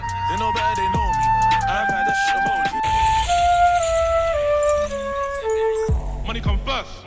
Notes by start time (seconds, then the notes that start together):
0.00 A#5
1.06 A5
1.61 G5
2.70 A5
3.26 F5
3.78 E5
4.33 D5
4.88 C#5
5.41 A4